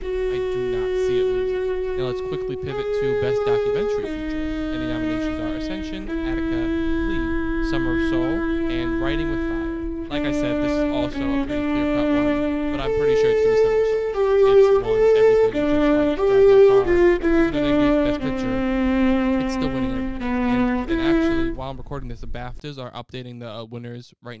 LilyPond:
\new Staff \with { instrumentName = "viola" } { \time 4/4 \tempo 4 = 89 fis'1 | gis'2 dis'2~ | dis'4 e'2.~ | e'2. d'4~ |
d'8 cis'8 d'2 a'4~ | a'4 g'4 a'4 d'4 | g'4 f'8 e'8 d'4 c'4~ | c'2 b4 e'4 | }